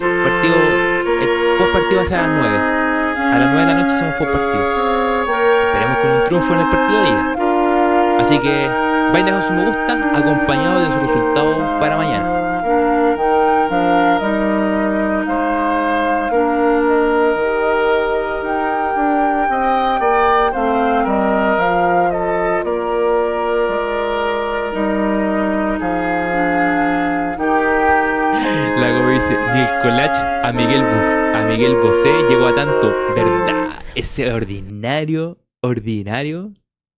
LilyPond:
<<
  \new Staff \with { instrumentName = "flute" } { \time 4/4 \tempo 4 = 57 c''4 cis''4 dis''4 f''4~ | f''4 g''4 gis''4 f''4 | g''2. f''4~ | f''8 g''8 f''8 dis''4 f''4. |
dis''4. g''2 f''8 | dis''8 f''8 dis''8 d''2 dis''8~ | dis''8 f''4. g''4 c''4 | f''4 dis''4 cis''4 c''4 | }
  \new Staff \with { instrumentName = "oboe" } { \time 4/4 a'4 ais'4 gis'2 | cis''2 c''4 ais'4~ | ais'2 c''2 | ais'2~ ais'8 c''4 ais'8~ |
ais'2~ ais'8 dis''8 d''8 c''8 | ais'4 a'8 ais'2~ ais'8~ | ais'8 gis'4. g'4 gis'4~ | gis'4 a'4 ais'4. a'8 | }
  \new Staff \with { instrumentName = "clarinet" } { \time 4/4 f'2 dis'4 cis'4 | gis'4 ais'4 dis'4 f'4 | dis'1 | d'8 dis'8 d'8 dis'2 d'8~ |
d'8 g'2. c'8~ | c'8 f'2. dis'8~ | dis'4 d'4 dis'2 | cis'4 dis'4 f'4 fis'8 f'16 dis'16 | }
  \new Staff \with { instrumentName = "bassoon" } { \time 4/4 f4 ais4 c'4 cis'4~ | cis'8 c'8 ais4 c'4 d'4 | dis'4. d'8 c'8 ais8 gis8 f8 | ais8 dis8 f8 g4 gis4 ais8~ |
ais8 dis4 dis'8 d'8 c'8 ais8 a8 | g8 f4 ais4 gis4 g8~ | g8 f4. dis4 gis4 | cis'4 c'4 ais4 dis8 f8 | }
>>